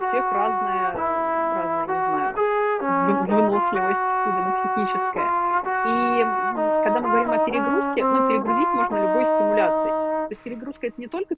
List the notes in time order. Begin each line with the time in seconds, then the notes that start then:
0.00 F#4
0.96 E4
1.87 F#4
2.36 G#4
2.80 C#4
3.28 D#4
3.52 F4
3.75 F#4
5.17 F4
5.64 F#4
6.55 D#4
7.03 F4
7.25 D#4
7.52 C#4
7.98 C4
8.46 F4
8.90 D#4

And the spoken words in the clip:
всех разная, разная, не знаю, выносливость именно психическая. И когда мы говорим о перегрузке, ну, перегрузить можно любой стимуляцией. То есть перегрузка– это не только